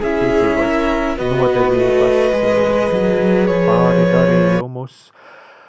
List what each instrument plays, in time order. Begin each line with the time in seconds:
0.00 cello C#4, viola E4, violin G#4 E5
0.60 violin A#4
1.17 cello B3, viola F#4, violin B4 D#5
1.73 cello A3
2.32 cello G#3, viola G#4
2.91 cello F#3
3.46 cello F3, violin C#5